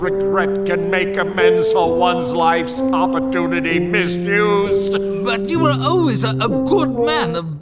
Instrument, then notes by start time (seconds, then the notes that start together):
tuba
0.00 G3
1.37 A3
1.85 B3
2.76 C4
3.69 F3
4.64 G3
5.54 C3
6.49 C4
6.94 A#3